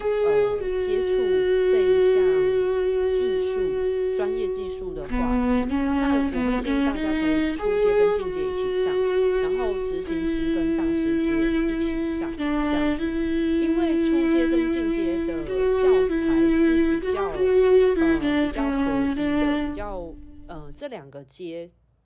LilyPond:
\new Staff \with { instrumentName = "viola" } { \time 4/4 \tempo 4 = 97 gis'4 fis'2.~ | fis'1~ | fis'16 b4 cis'4 b8 cis'8 dis'8.~ | dis'16 gis'4 fis'2~ fis'8.~ |
fis'16 e'2.~ e'8. | d'4 e'2.~ | e'4 fis'4 e'4. fis'16 g'16 | fis'4 e'8 d'8 cis'4 d'4 | }